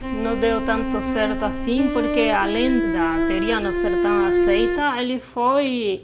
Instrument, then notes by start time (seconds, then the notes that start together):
viola
0.01 C4
1.77 D4
2.41 E4
3.61 F4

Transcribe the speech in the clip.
Não deu tanto certo assim, porque além da teoria não ser tão aceita, ele foi